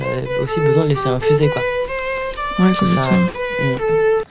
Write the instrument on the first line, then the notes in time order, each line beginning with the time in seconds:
viola
0.00 C5
0.25 B4
0.46 A4
0.94 G4
1.21 A4
1.41 B4
1.87 C5
2.36 D5
3.05 C5
3.34 B4
3.78 A4